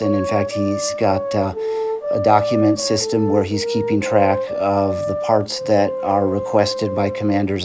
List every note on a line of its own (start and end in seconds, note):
0.00 0.50 C#5
0.50 1.00 D5
1.00 1.50 C#5
1.52 2.01 A4
2.01 2.76 D5
2.76 2.99 C#5
2.99 3.49 A4
3.50 4.00 A#4
4.00 4.47 C5
4.47 5.47 D5
5.49 7.49 C5